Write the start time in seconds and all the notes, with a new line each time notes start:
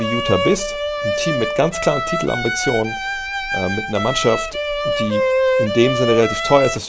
0.00 C#5
0.58 D5
1.71 E5
2.26 F#5
2.83 G5
3.94 E5
4.53 D5
5.09 C5
5.66 D5
6.21 E5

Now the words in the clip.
wie Utah bist, ein Team mit ganz klaren Titelambitionen, äh, mit einer Mannschaft, die in dem Sinne relativ teuer ist, dass